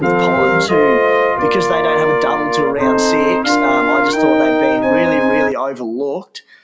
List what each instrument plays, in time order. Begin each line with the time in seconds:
0.00 tuba F3, trombone C4, horn A4, trumpet F5
0.34 tuba G3, horn A#4
0.68 tuba A3, trombone F4, horn C5, trumpet D#5
1.36 tuba A#3, horn A#4, trumpet D5
2.74 tuba C4, trombone D#4, horn A4, trumpet C5
3.43 tuba D4, trombone F4, horn A#4, trumpet F5
4.12 tuba D#4, trombone D#4, trumpet G5
4.81 tuba C4, horn C5, trumpet G#5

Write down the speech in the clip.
with pods who, because they don't have a double to around six, um, I just thought they've been really, really overlooked.